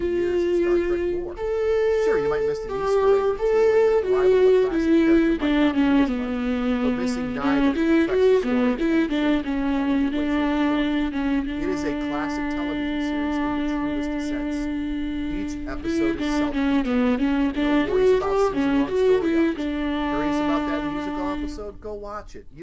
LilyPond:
\new Staff \with { instrumentName = "viola" } { \time 4/4 \tempo 4 = 89 f'2 a'2 | g'4 a'4 fis'4 e'4 | d'8 cis'8 b2 cis'8 e'8 | fis'8 b8 e'8 d'8 cis'4 d'4~ |
d'8 cis'8 d'2.~ | d'2.~ d'8 e'8 | d'8 cis'8 b8 cis'8 d'8 fis'8 g'8 cis'8 | fis'8 e'8 d'2. | }